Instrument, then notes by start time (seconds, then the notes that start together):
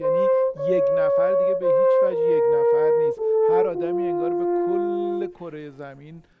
horn
0.00 C5
0.56 C#5
1.61 C5
2.09 A#4
3.17 A4
3.73 F4